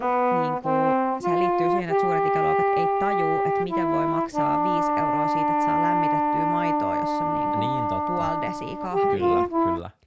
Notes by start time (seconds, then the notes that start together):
0.00 B3
0.62 C4
1.20 F4
1.88 G4
3.66 E4
4.29 D4
8.90 G4
9.17 F4
9.48 E4